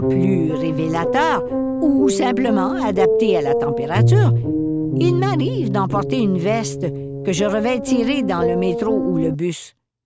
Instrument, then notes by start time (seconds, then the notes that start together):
tuba
0.00 C3
0.48 C4
1.01 B3
1.49 C4
1.97 G3
2.45 C4
2.95 A3
3.44 A#3
3.93 A#2
4.43 D#3
4.90 C3
5.91 C#3
7.36 C#4
7.86 C4
8.38 A#3
8.86 C4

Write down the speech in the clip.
plus révélateurs ou simplement adaptés à la température, il m'arrive d'emporter une veste que je revais tirer dans le métro ou le bus.